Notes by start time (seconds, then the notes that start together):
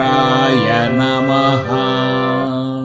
0.00 D3 F4 B4 D5
0.81 C3 G4 C5 E5
1.63 G3 B4 D5
2.09 F4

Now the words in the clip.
नमः।